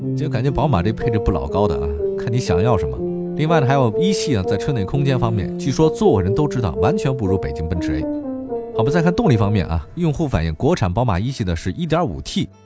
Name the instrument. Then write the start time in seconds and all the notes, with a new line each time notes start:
tuba
0.00 C3
0.47 F3
0.99 A#3
1.47 G#3
1.98 G3
2.46 A3
2.97 F3
3.46 A#3
3.91 A3
4.43 A#3
4.92 F3
5.80 A#3
6.00 A3
6.25 G3
6.74 A3
7.25 A#3
7.74 D#4
8.00 D4
8.22 C4
8.48 A#3
8.73 A3
9.21 A#3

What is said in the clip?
就感觉宝马这配置不老高的啊，看你想要什么。另外呢，还有一系啊，在车内空间方面，据说坐过人都知道完全不如北京奔驰 A。好吧，再看动力方面啊，用户反映国产宝马一系的是 1.5T，